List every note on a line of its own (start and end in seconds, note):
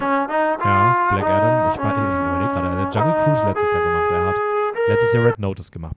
0.00 0.29 C#4
0.29 0.58 D#4
0.59 1.19 F4
1.20 1.77 D#4
1.77 2.96 C#4
2.98 3.55 D#4
3.55 4.74 G#4
4.74 5.34 A#4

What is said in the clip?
Ja, Black Adam. Ich, ich überlege gerade, er hat Jungle Cruise letztes Jahr gemacht. Er hat letztes Jahr Red Notice gemacht.